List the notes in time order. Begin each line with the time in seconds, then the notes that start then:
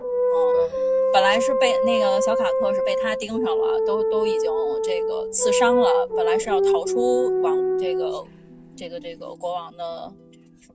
0.00 B4
0.70 C5
3.31 A4
5.38 B4
6.10 A4
6.47 G4
6.81 F#4